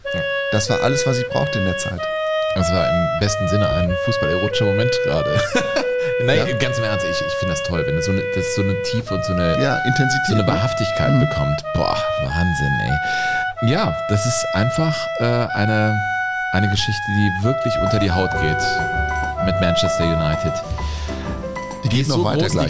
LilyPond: \new Staff \with { instrumentName = "clarinet" } { \time 4/4 \tempo 4 = 93 cis''4 b'4 cis''4 dis''4 | e''4 dis''4 cis''4 b'4 | d''8 cis''8 b'4 cis''2 | b'2 dis''4 fis''4 |
e''2 dis''4 gis''4 | fis''4 e''2. | fis''2 gis''4 e''4 | fis''2 e''2 | }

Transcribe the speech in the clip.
das war alles, was ich brauchte in der Zeit. Das war im besten Sinne ein fußballerotischer Moment gerade. Nein, Ja. ganz im Ernst, ich, ich finde das toll, wenn das so eine, das so eine Tiefe und so eine, Ja, Intensität, so eine ne? Wahrhaftigkeit bekommt. Boah, Wahnsinn, ey. Ja, das ist einfach äh, eine, eine Geschichte, die wirklich unter die Haut geht mit Manchester United. Die geht ist noch so weiter groß, gleich.